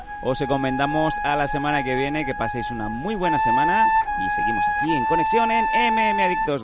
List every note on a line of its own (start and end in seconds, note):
0.00 3.22 G#5
3.22 4.03 A5
4.05 4.86 G#5
4.86 6.49 A5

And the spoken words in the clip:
os encomendamos a la semana que viene, que paséis una muy buena semana y seguimos aquí en Conexión en MM Adictos.